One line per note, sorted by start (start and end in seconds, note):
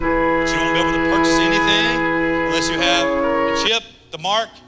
0.00 2.77 E3
0.00 3.68 E4
0.00 3.22 G#4
0.00 2.75 B4
2.76 3.68 C#3
2.76 3.68 C#5
3.22 3.68 A#4